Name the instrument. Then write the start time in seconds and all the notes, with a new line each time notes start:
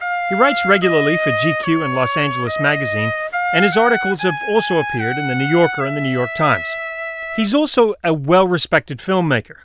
trumpet
0.00 F5
0.81 D#5
1.62 C#5
2.46 D#5
3.32 F5
3.72 F#5
4.18 G#5
4.99 F#5
5.80 E5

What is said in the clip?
He writes regularly for GQ and Los Angeles Magazine, and his articles have also appeared in the New Yorker and the New York Times. He's also a well respected filmmaker.